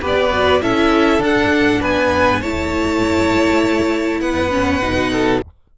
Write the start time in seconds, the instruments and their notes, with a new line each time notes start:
0.00 cello B3, viola G4, violin B4
0.07 violin D5
0.32 viola F#4
0.61 cello C#4, viola E4, violin A4 E5
1.19 cello D4, viola D4, violin F#5
1.80 cello B3, violin B4 G#5
2.40 cello A3, viola E4, violin C#5 A5
4.20 cello B3, violin B4 F#5
4.50 viola C#4
4.81 cello B2, viola D#4
5.11 violin A4